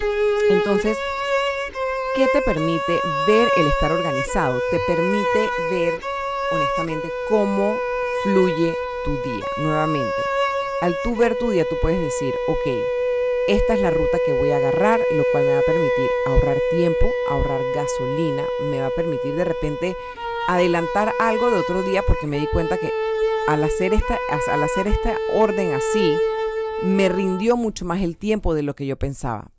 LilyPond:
\new Staff \with { instrumentName = "violin" } { \time 4/4 \tempo 4 = 70 gis'4 cis''4 c''4 cis''4~ | cis''4 b'2 cis''4 | b'2. cis''4~ | cis''4 b'2.~ |
b'1~ | b'2.~ b'8 ais'8 | b'2 a'2 | b'4 a'2. | }